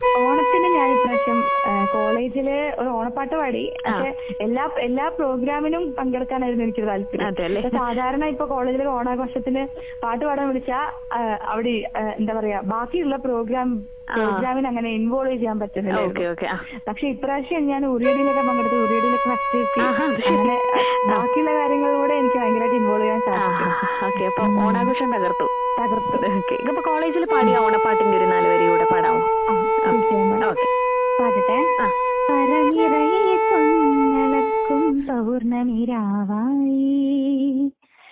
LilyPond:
\new Staff \with { instrumentName = "saxophone" } { \time 4/4 \tempo 4 = 55 b'4 cis''4 b'2~ | b'1~ | b'1~ | b'1~ |
b'8 cis''2 b'4.~ | b'1~ | b'4 a'2. | b'2 a'2 | }